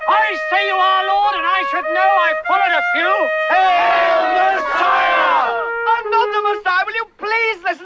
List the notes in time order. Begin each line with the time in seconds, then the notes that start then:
0.00 D#5
1.23 C#5
1.82 D#5
2.44 F5
3.01 D#5
3.61 C#5
4.22 D#5
4.54 C#5
4.83 C5
5.44 A#4
6.04 G#4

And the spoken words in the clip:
I say you are, Lord, and I should know I followed a few. Hail Messiah! I'm not the Messiah. Will you please listen?